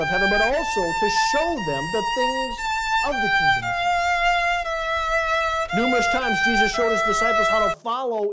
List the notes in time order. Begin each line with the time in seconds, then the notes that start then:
0.00 G5
0.52 A5
1.56 A#5
2.57 A5
3.11 G5
3.62 F5
4.64 E5
5.68 F5
6.21 G5
6.73 E5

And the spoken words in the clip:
of heaven, but also to show them the things of the kingdom of heaven. Numerous times, Jesus showed his disciples how to follow